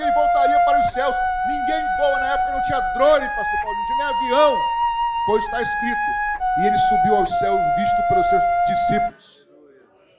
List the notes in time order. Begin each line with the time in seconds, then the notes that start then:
0.00 F5
0.91 F#5
3.18 G#5
3.64 A#5
5.45 G#5
6.37 F#5
7.29 F5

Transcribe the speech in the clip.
ele voltaria para os céus. Ninguém voa, na época não tinha drone, pastor Paulo, não tinha nem avião. Pois está escrito, e ele subiu aos céus visto pelos seus discípulos.